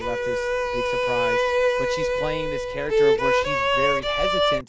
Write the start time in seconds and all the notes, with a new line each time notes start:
0.00 B4
2.89 A4
3.18 B4
3.44 C#5
4.02 D5